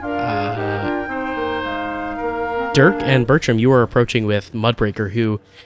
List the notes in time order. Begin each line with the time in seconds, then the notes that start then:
0.00 D4 F4 A#4 F5
0.28 G#4
0.54 D#4 G4 A#4 G5
0.81 D4 F4
1.04 C4 D#4 C5
1.35 A#3
1.63 G#3 F5
2.16 A#3 A#4
2.55 C4
2.71 D4
2.96 G#4